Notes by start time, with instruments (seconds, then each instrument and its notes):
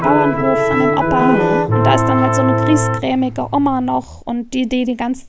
0.00 tuba D3, trombone E4, horn G#4, trumpet B4
0.33 tuba C#3, horn A4, trumpet E5
0.70 tuba D3
0.98 tuba E3, horn G#4, trumpet B4
1.37 trombone D4
1.67 tuba A2, trombone C4, horn E4, trumpet A4